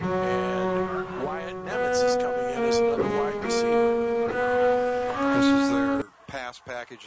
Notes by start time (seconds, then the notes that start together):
0.00 F#3
1.71 B3
2.55 A#3
3.01 G#3
3.44 A#3
4.31 B3
5.14 C#4